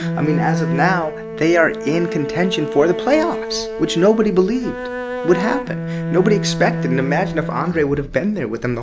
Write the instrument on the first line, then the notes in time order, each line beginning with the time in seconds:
cello
0.00 E3
1.01 A3
4.62 B3
5.66 E3